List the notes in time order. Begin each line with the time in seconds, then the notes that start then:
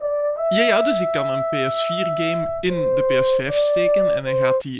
0.00 D5
0.37 E5
2.68 C5
3.46 D5
4.23 C5